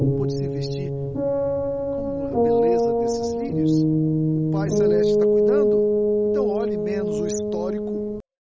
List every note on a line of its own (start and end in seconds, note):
0.00 1.14 C#3
1.14 2.32 C#4
2.33 3.49 A#3
3.49 4.66 D#3
4.70 8.20 G#3